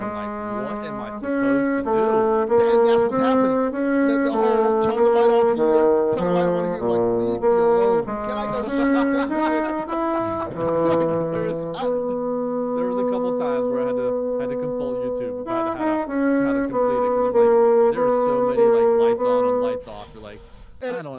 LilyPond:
\new Staff \with { instrumentName = "bassoon" } { \time 4/4 \tempo 4 = 97 gis2 cis'4 a4 | ais4 c'4 cis'4 a4 | ais4 dis4 f4 ais,4 | ais4 gis4 cis'4 dis'4 |
e'4 e2 b4~ | b1~ | b4 e'8 dis'8 cis'4 b4 | ais4 b4 ais4 b4 | }